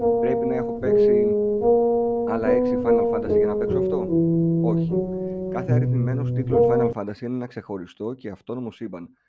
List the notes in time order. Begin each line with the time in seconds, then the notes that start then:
0.00 A#3
0.84 G#3
1.61 A#3
2.44 B3
2.84 A#3
3.28 G#3
3.69 F#3
4.08 E3
4.90 F#3
5.68 B2
6.51 A#3